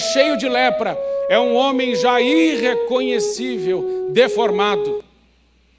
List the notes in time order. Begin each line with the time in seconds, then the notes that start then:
0.00 E5
0.42 D#5
0.86 C#5
1.69 B4
2.50 A#4
2.94 G#4
3.36 F#4
4.19 G#4